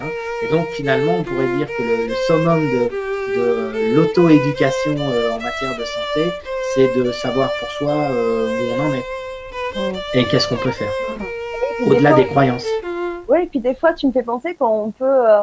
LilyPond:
\new Staff \with { instrumentName = "violin" } { \time 4/4 \tempo 4 = 145 ais'2 a'4 f'4 | ais'4 c''4 ais'4 g'4~ | g'4 a'4 b'4 c''4 | d''4 e''4 d''4. c''8~ |
c''4 d''2 c''4~ | c''2. b'8 c''8 | d''4. c''16 ais'16 c''4 ais'4~ | ais'2~ ais'8 a'8 f'4 | }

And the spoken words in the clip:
Hein. Et donc finalement, on pourrait dire que le, summum de, de l'auto-éducation euh, en matière de santé, c'est de savoir pour soi euh, où on en est. Et qu'est-ce qu'on peut faire. Au-delà des, croyances. Oui, et puis des fois, tu me fais penser qu'on peut euh,